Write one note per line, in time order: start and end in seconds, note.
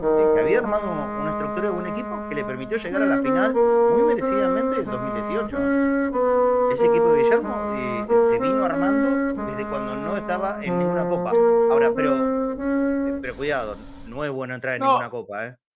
0.00 0.63 D#3
0.63 2.88 G#3
2.90 3.23 C#4
3.23 3.53 C4
3.53 4.17 A#3
4.19 4.84 C4
4.85 5.50 G#3
5.51 6.11 C#4
6.11 6.76 B3
6.77 7.42 A#3
7.42 8.06 G#3
8.07 8.38 A#3
8.38 8.69 C4
8.69 9.34 C#4
9.35 10.65 G#3
10.65 11.29 F3
11.29 11.94 A#3
11.94 12.56 C4
12.56 13.21 C#4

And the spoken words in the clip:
eh, que había armado una estructura de buen equipo que le permitió llegar a la final muy merecidamente del 2018. ¿eh? Ese equipo de Guillermo se vino armando desde cuando no estaba en ninguna copa. Ahora, pero eh, pero cuidado, no es bueno entrar en ninguna copa, ¿eh?